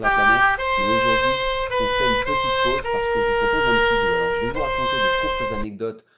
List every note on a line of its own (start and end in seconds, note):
0.03 0.58 G4
0.58 1.70 C5
1.70 2.25 B4
2.25 2.81 C5
2.84 4.54 A#4
4.54 5.64 C5